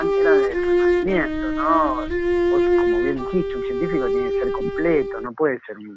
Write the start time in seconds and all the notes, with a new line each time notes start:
0.00 G4
0.52 F4
1.08 D#4
2.10 F4
3.17 G4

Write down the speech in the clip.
era del Renacimiento, ¿no? Vos, como bien dijiste, un científico tiene que ser completo, no puede ser